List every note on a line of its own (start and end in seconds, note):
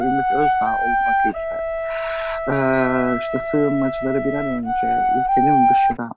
0.00 0.65 F#5
0.65 1.31 G5
1.32 4.62 E5
4.62 5.27 F#5
5.27 5.93 G5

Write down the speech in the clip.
Ümit Özdağ olmak üzere işte sığınmacıları bir an önce ülkenin dışına